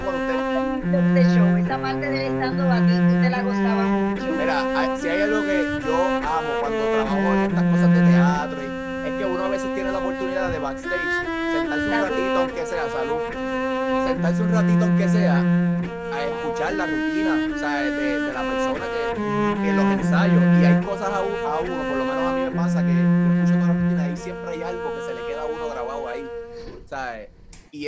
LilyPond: \new Staff \with { instrumentName = "cello" } { \time 4/4 \tempo 4 = 72 c'4 f4 c4 f4 | g4 c'4 d'4 c'8 ais8 | a8 g8 f4 c'2~ | c'4 f'8 e'8 d'8 c'8 ais4 |
c'4 f2 ais4 | dis'4 d'4 c'8 ais8 gis8 g8 | f4 ais4 c'4 f4~ | f4 ais2. | }